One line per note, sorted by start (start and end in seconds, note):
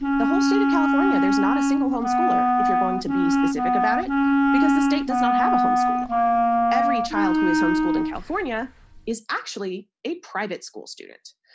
0.00 2.00 C#4
2.00 3.01 B3
3.05 3.54 C#4
3.54 4.04 B3
4.05 5.05 C#4
5.05 6.06 B3
6.07 7.09 A#3
7.10 8.12 D#4